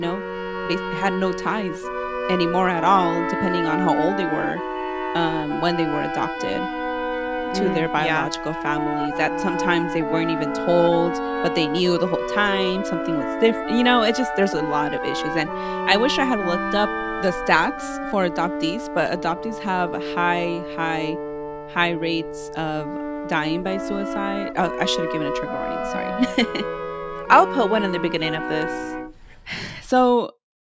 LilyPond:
<<
  \new Staff \with { instrumentName = "flute" } { \time 4/4 \tempo 4 = 66 cis''2 d''4 e''4 | fis''8 g''8 a''4 g''4 fis''4~ | fis''4 gis''8 fis''8 gis''4 e''4 | fis''4 d''4 e''4 fis''4 |
g''4 a''4 g''2 | fis''1~ | fis''2 e''4 dis''4 | e''8 dis''8 cis''2 b'4 | }
  \new Staff \with { instrumentName = "oboe" } { \time 4/4 ais'2 b'4 a'4~ | a'4 b'2.~ | b'4. a'8 b'4 a'8 b'8 | cis''4 b'4. a'4. |
b'8 cis''8 d''2. | a'1~ | a'2. b'4~ | b'2 ais'4 fis'4 | }
  \new Staff \with { instrumentName = "clarinet" } { \time 4/4 fis'2. e'4 | d'8 e'8 fis'4 e'4 dis'4~ | dis'4 e'4 d'4 cis'4~ | cis'4 fis'4 e'4 d'4~ |
d'8 e'8 fis'4 e'4 d'4~ | d'1~ | d'2 e'4 fis'4 | b4 gis'4 fis'8 e'8 dis'4 | }
  \new Staff \with { instrumentName = "bassoon" } { \time 4/4 fis2 b4 cis'4 | d'4 dis'4 e'4 b4~ | b4 e'4 e4 a4 | ais4 b4 cis'4 d'4 |
b4 fis4 g8 a8 b8 cis'8 | d'4 d2.~ | d4 d'4 cis'4 b4 | gis8 fis8 e4 fis4 b,4 | }
>>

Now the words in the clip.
know had no ties anymore at all depending on how old they were um, when they were adopted to Mm, their yeah. biological families that sometimes they weren't even told but they knew the whole time something was different you know it just there's a lot of issues and i wish i had looked up the stats for adoptees but adoptees have high high high rates of dying by suicide oh, i should have given a trigger warning sorry I'll put one in the beginning of this. so